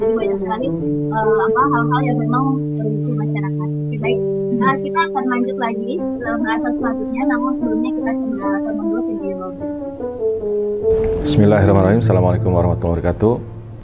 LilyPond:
\new Staff \with { instrumentName = "tuba" } { \time 4/4 \tempo 4 = 150 a8 g8 fis8 e8 d4 a4 | d1~ | d2 g2~ | g2. c'8 d'8 |
dis'8 d'8 c'4 d'4 dis'4 | c'4 d'4 e'4 cis'4 | d'8 cis'8 b8 a8 gis4 a4 | d4 e4 a,2 | }